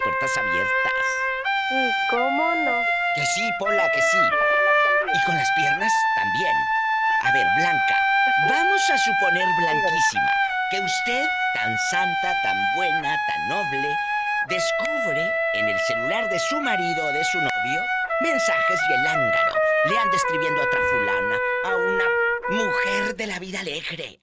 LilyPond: \new Staff \with { instrumentName = "trumpet" } { \time 4/4 \tempo 4 = 83 c''2 g''4 f''4~ | f''4 e''4 d''4 g''4 | a''2 g''2~ | g''4 a''4 g''8 fis''4.~ |
fis''8 g''4. gis''2 | e''2. fis''4~ | fis''4 e''4 fis''8 e''8 dis''8 cis''8 | b'2 ais'4 b'4 | }